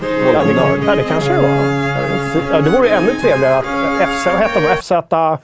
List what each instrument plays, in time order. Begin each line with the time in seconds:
0.00 double bass G#3, viola D#4, trumpet G#4, violin C5
0.19 double bass F#3
0.38 double bass F3, viola C#4, violin C#5
0.59 double bass C#3
0.81 double bass G#3, violin D#5
1.03 viola C4
1.18 double bass C#3, viola C#4, violin F5
2.42 double bass C#4
2.61 violin F#5
2.81 double bass C4, viola D#4, violin G#5
3.22 double bass G#3, viola G#4, trumpet C5
3.63 double bass C#4, trumpet C#5, violin F5
4.22 double bass C4
4.42 double bass A#3, viola A#4, violin G5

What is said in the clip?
det, Volvo-nörd. ja, det kanske det var. Ja, jag vet inte. ja, det vore ännu trevligare att eh, FZ, vad heter de? FZ